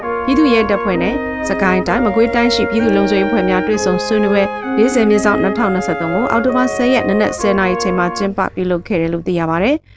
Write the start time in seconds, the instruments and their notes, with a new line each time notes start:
0.00 tuba A#3, trombone F4, horn A#4, trumpet C#5
0.92 tuba C4, trombone D#4, trumpet D#5
1.41 horn G#4
1.86 tuba A#3, trombone A#4, horn C#5, trumpet F5
2.78 tuba D#4, trumpet G5
3.70 tuba G#3, trombone G#4, horn C5, trumpet G#5
4.62 tuba C4, horn G#4, trumpet F#5
5.09 trumpet D#5
5.55 tuba C#4, trumpet F5
6.01 horn C#5
6.46 tuba G#3, trombone F#4, trumpet D#5
6.93 horn C5
7.37 tuba A#3, trombone F4, horn A#4, trumpet C#5